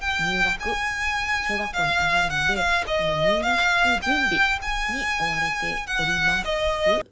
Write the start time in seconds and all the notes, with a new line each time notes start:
0.00 G5
0.59 G#5
1.73 F5
2.29 F#5
2.56 F5
2.87 D#5
3.42 F5
4.02 G5
4.62 G#5
5.86 F#5
6.44 D#5